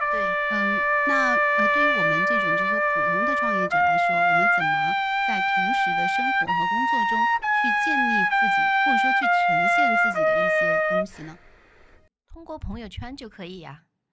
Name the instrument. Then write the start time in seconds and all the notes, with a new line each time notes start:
trumpet
0.00 D5
3.70 F5
4.60 G5
6.47 A#5
7.41 G#5
8.30 G5
9.22 F5
10.15 D#5